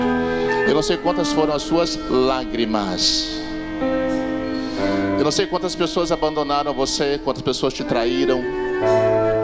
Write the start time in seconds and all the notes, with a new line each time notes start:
0.00 G#4
1.04 D4
1.58 D#4
7.89 F4
8.40 F#4
9.23 E4